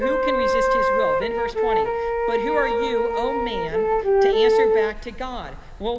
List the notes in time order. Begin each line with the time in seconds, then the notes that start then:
0.00 C5
1.20 A#4
1.54 A4
1.85 A#4
3.71 A4
4.03 G4
4.32 A4